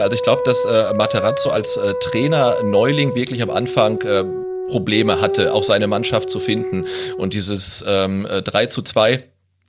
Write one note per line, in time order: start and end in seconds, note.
0.00 0.77 B4
0.77 1.59 C#5
1.60 3.24 B4
3.26 4.89 F#4
4.89 5.72 G4
5.74 7.38 F#4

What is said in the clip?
Also ich glaube, dass äh, Materazzo als äh, Trainer Neuling wirklich am Anfang äh, Probleme hatte, auch seine Mannschaft zu finden. Und dieses ähm, 3 äh, zu 2